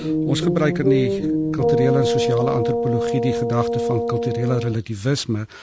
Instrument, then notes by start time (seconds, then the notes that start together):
tuba
0.00 D#3
0.41 F3
0.82 G3
1.19 D#3
1.59 A#3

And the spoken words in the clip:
Ons gebruik in die kulturele en sosiale antropologie die gedagte van kulturele relativisme